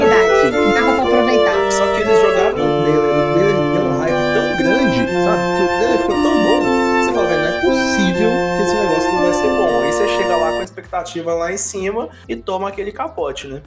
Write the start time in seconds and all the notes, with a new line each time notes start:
0.00 A3 A4 C#5 E5
0.26 G4 B4
0.51 D4 F4 A4 F5
0.74 C4 E4
0.99 A#3 F4 D5
1.28 A3
1.50 G3 A#4 E5
2.04 A3 A4 C#5
2.29 G4
2.53 D3 F4 A4 D5
3.56 D4
3.80 C4
4.06 B3 D5 G5
4.57 C4 E4 C5
5.06 F3 F4 A5
5.57 F4
5.85 E4
6.10 D4 D5 A#5
6.60 C4 A4 A5
7.11 A#3 D5 G5
7.61 C4 E4 C5
8.13 F3 F4 A5
8.66 F4
8.90 E4
9.14 D4 D5
9.42 C4
9.67 A#3 A#5